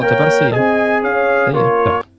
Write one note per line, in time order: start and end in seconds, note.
0.00 0.51 A#3
0.00 0.52 A#4
0.00 0.50 C#5
0.00 0.51 G5
0.50 1.53 G#4
0.50 1.00 D#5
0.50 1.03 G#5
0.56 1.02 C4
1.01 1.51 C#4
1.01 1.52 C#5
1.01 1.54 F5
1.51 2.01 A#3
1.51 2.01 F4
1.51 2.01 A#4
1.51 2.01 C#5